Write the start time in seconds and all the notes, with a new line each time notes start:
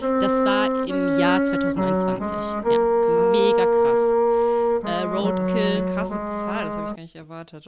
0.00 C4
0.87 C#4
1.75 F#3
2.19 G#3
2.63 A#3
4.82 G#3
5.22 F#3
6.08 G#3